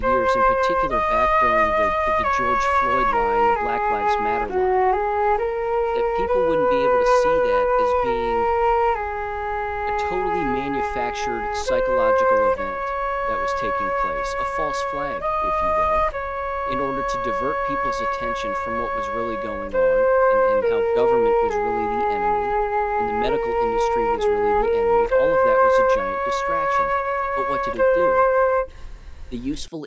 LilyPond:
\new Staff \with { instrumentName = "flute" } { \time 4/4 \tempo 4 = 67 c''4 dis''4. cis''4 ais'8 | gis'4 fis'8 gis'8 ais'4 b'4~ | b'4 ais'4 gis'2~ | gis'4 c''4 cis''2~ |
cis''4 dis''4 cis''2~ | cis''2 c''4 ais'4 | gis'2 ais'4 gis'8 ais'8 | c''4 cis''2 c''4 | }